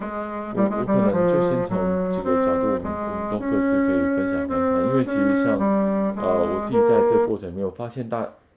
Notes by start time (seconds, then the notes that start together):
0.00 G#3
0.56 G3
0.69 G#3
0.86 G3
1.12 F3
1.69 F#3
2.23 C4
2.83 G#3
3.38 C#4
4.48 C4
5.05 C#4
5.58 G3
6.15 G#3
6.71 A#3